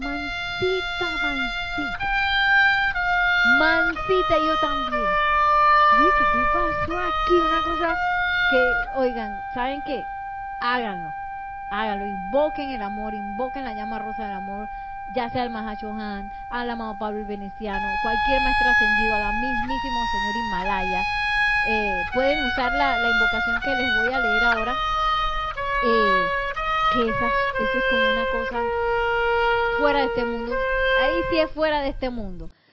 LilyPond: \new Staff \with { instrumentName = "oboe" } { \time 4/4 \tempo 4 = 61 f''2 g''4 f''4 | dis''4 d''2 dis''4 | f''4 g''2.~ | g''1~ |
g''2 gis''2 | ais''4 gis''4. fis''8 f''4 | fis''8 f''8 dis''4 cis''4 dis''8 cis''8 | c''4 ais'2 c''4 | }